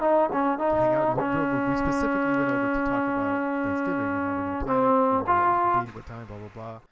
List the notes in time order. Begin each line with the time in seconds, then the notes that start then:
0.00 D#4
0.32 C#4
0.58 D#4
1.19 C#4
4.66 C4
5.27 F4